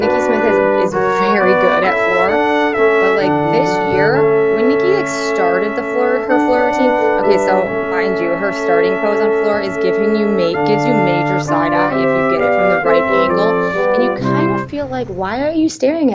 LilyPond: <<
  \new Staff \with { instrumentName = "trumpet" } { \time 4/4 \tempo 4 = 131 b'2 cis''4 d''4 | e''4 fis''4 e''4 fis''4~ | fis''4 e''2.~ | e''4.~ e''16 fis''2 e''16~ |
e''1~ | e''2. f''4~ | f''4 d''4 e''4 f''4 | e''4 d''2 c''4 | }
  \new Staff \with { instrumentName = "horn" } { \time 4/4 fis'4 b'4 ais'4 b'4 | a'1~ | a'1~ | a'2~ a'8. b'4~ b'16~ |
b'8. a'2.~ a'16~ | a'1~ | a'4. b'8 c''4 d''4 | c''8 b'8 a'4 g'8 f'8 e'4 | }
  \new Staff \with { instrumentName = "trombone" } { \time 4/4 d'2 fis'2 | e'4 d'4 cis'4 d'4~ | d'4 cis'2.~ | cis'4.~ cis'16 d'2~ d'16~ |
d'8. cis'2.~ cis'16~ | cis'2. d'4~ | d'4 f'4 g'2 | c'2 b4 g4 | }
  \new Staff \with { instrumentName = "tuba" } { \time 4/4 b4 g4 fis4 b4 | cis'4 d'4 a4 d8 e8 | fis8 d8 a2.~ | a4.~ a16 d'8 cis'8 b8 a8 g16~ |
g8. a2.~ a16~ | a2. d4~ | d4 d'4 c'4 b4 | a8 g8 f4 g4 c4 | }
>>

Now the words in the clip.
Nikki Smith has is very good at floor. But like this year, when Nikki like started the floor her floor routine, okay, so mind you, her starting pose on floor is giving you ma- gives you major side eye if you get it from the right angle, and you kind of feel like, why are you staring